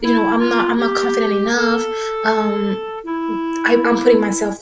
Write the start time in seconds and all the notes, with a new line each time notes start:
0.02 E4
0.38 F4
0.77 G4
1.53 A4
3.04 E4